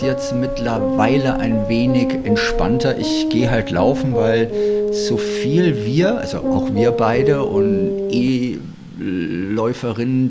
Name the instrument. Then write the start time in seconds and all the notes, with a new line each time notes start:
tuba
0.00 C#4
0.76 C4
1.49 C#4
1.86 C4
2.26 A#3
3.01 D#4
3.38 C#4
3.76 C4
4.11 A#3
4.49 G#3
6.00 C#4
6.42 C4
6.75 A#3
7.13 G#3
7.51 G3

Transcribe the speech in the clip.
jetzt mittlerweile ein wenig entspannter. Ich gehe halt laufen, weil so viel wir, also auch wir beide und E-Läuferinnen